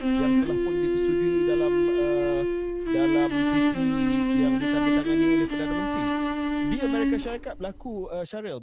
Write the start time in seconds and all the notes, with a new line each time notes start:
0.00 C4
0.45 F4
2.86 E4
3.30 D4
3.74 C4
4.60 D4
5.04 E4
5.49 D4
6.77 C#4